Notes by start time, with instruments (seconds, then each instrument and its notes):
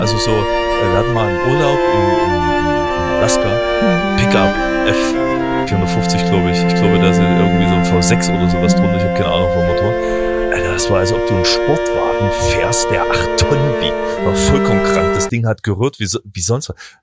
0.00 cello A#3, viola F4, violin D5 A#5
1.13 cello F4, violin C5 A5
1.71 cello E4
2.27 cello D4, violin D5
2.89 cello C4
3.38 violin G5
3.45 cello A#3
3.98 cello G3
4.26 viola D4
4.53 cello C4, viola E4
5.12 cello C3, violin C5 F5
5.39 violin A#4
5.67 cello F3, viola C4, violin A4
8.52 violin C5
9.64 cello A3, viola F4
10.76 cello A#3, violin A#4 D5
13.03 cello A3
14.16 cello G3, viola G4, violin E5